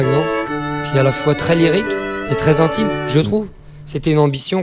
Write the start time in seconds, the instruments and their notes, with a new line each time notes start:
0.00 tuba A3, cello E4, trumpet A4, violin C#5
0.46 tuba D3, cello D4, violin F#5
0.91 tuba D4
1.14 tuba C#4
1.36 tuba B3, trumpet B4
1.58 tuba A3
1.84 tuba G3, violin E5
2.26 tuba A3, cello C#4, trumpet A4
2.52 violin D5
2.76 tuba D3, cello F#4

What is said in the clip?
exemple, qui est à la fois très lyrique et très intime, je mm. trouve. C'était une ambition